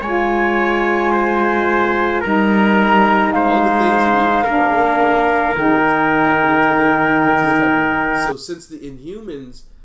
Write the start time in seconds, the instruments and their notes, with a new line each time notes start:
0.00 cello G#3, saxophone F4, trumpet C#5, flute G#5
1.12 trumpet C5
2.20 cello G3, saxophone D#4, trumpet A#4, flute A#5
3.32 cello G#3, trumpet C5, flute F5
4.43 cello A#3, saxophone D4, trumpet A#4
5.55 cello D#3, saxophone D#4, flute G5